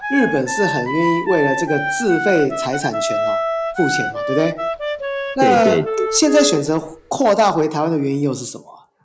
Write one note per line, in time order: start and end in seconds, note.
0.00 0.41 G#5
0.45 0.85 A5
0.85 1.25 B5
1.25 1.66 A5
1.66 2.07 G5
2.07 2.48 F#5
2.48 2.69 E5
2.71 2.80 F#5
2.80 2.91 G5
2.91 3.74 E5
3.74 4.13 F#5
4.13 4.54 D5
4.56 4.77 E5
4.78 4.99 D5
4.99 5.38 C#5
5.38 5.79 B4
5.82 6.22 A4
6.22 6.63 G#4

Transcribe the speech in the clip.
日本是很愿意为了这个自费财产权哦付钱嘛，对不对？那现在选择扩大回台湾的原因又是什么？